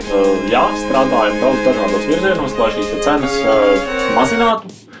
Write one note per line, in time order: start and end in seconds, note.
0.00 3.17 G#3
0.00 2.52 D#4
0.00 3.19 C5
0.00 2.53 G#5
2.53 3.88 G#4
2.53 3.20 D#5
3.19 3.85 C#4
3.19 4.52 C#5
3.19 3.86 F5
3.85 4.18 C4
3.85 4.52 A#4
3.85 4.52 F#5
4.23 4.52 A#3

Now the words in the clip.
Eh, jā, strādājam daudz dažādos virzienos, lai šīs cenas eh, mazinātu.